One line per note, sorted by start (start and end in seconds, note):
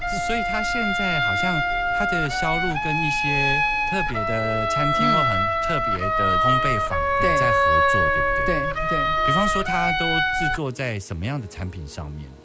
0.00 2.29 F5
2.29 2.74 F#5
2.74 4.12 G#5
4.14 5.98 E5
5.99 6.90 D#5
6.90 8.74 C#5
8.74 9.65 D#5
9.65 10.57 F#5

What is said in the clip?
所以他现在好像他的销路跟一些特别的餐厅或很特别的烘焙坊有在合作，对不对？对对。比方说，他都制作在什么样的产品上面？